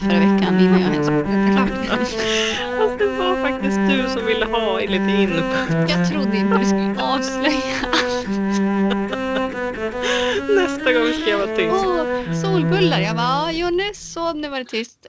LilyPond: \new Staff \with { instrumentName = "cello" } { \time 4/4 \tempo 4 = 142 g4 fis4 d4 g4 | c'8 b8 a4 b4 c'4~ | c'8 g4 c'8 b8 a4 g8~ | g8 c'4 e8 f8 g4.~ |
g8 c'2 b4 g8~ | g4. c'4 b8 a8 b8~ | b8 cis'4 dis'4 e'8 a4 | b4 e2. | }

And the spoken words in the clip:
förra veckan innan jag ens berättar klart. Fast det var faktiskt du som ville ha lite input. Jag trodde inte du skulle avslöja allt. Nästa gång ska jag vara tyst. Åh, solbullar. Jag bara, "Ja, jo nu så, nu var det tyst.